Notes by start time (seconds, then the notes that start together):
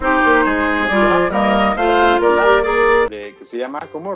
0.00 C4 D#4 G4 C5
0.25 A#3
0.44 G#3 G#4
0.87 G3 F4 D5
1.09 F3
1.31 G3 A#3 A#4 D#5
1.76 A3 F4 C5 F5
2.19 A#3 A#4 D5
2.43 G4
2.62 G#4 A#4 D5